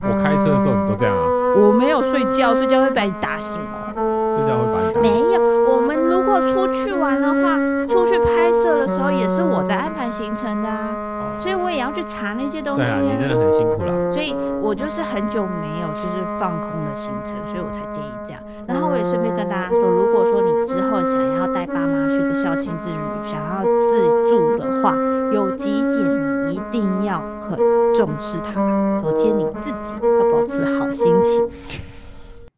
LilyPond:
\new Staff \with { instrumentName = "bassoon" } { \time 4/4 \tempo 4 = 61 g4 b4 c'4 gis4 | a4 ais4 c'4 cis'4 | ais4 fis4 gis2~ | gis4 cis8 dis8 f8 cis8 gis4~ |
gis2. f4 | ais4 c'4 cis'4 gis4 | ais4 c'4 cis'4 gis4 | ais8 gis8 g8 dis8 gis8 ais8 cis'8 ais8 | }